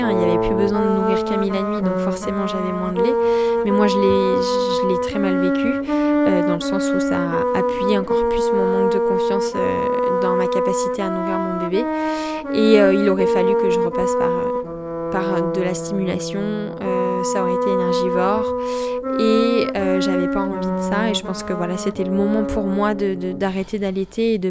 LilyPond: \new Staff \with { instrumentName = "bassoon" } { \time 4/4 \tempo 4 = 82 a,4 a4 gis8 fis8 gis4 | ais4 b2 cis'4 | d'4 cis'4 b4 ais4~ | ais4 b2 e'4 |
dis'4 cis'4 ais4 b4 | e2. b4~ | b2 c'4 cis'4 | fis4 gis4 cis2 | }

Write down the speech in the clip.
hein. il n'y avait plus besoin de nourrir Camille la nuit, donc forcément j'avais moins de lait, mais moi je l'ai je l'ai très mal vécu euh, dans le sens où ça a appuyé encore plus mon manque de confiance dans ma capacité à nourrir mon bébé. Et il aurait fallu que je repasse par de la stimulation, euh, ça aurait été énergivore. Et euh, j'avais pas envie de ça. Et je pense que voilà c'était le moment pour moi de d'arrêter d'allaiter et de